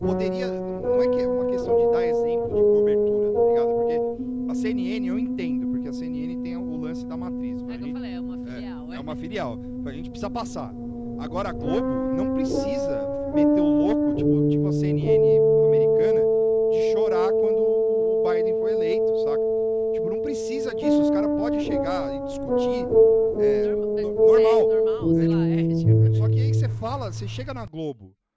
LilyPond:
\new Staff \with { instrumentName = "tuba" } { \time 4/4 \tempo 4 = 72 fis4 b4 ais4 gis4 | ais4 b2.~ | b1~ | b2 c'4 cis'4 |
d'4 d4 a2~ | a1~ | a4 d'4 cis'4 b8 a8 | gis4 a4 e4 a,4 | }